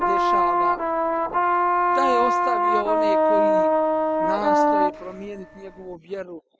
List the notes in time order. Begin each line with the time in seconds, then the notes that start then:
0.00 F4
0.78 E4
1.33 F4
2.85 D#4
4.41 D4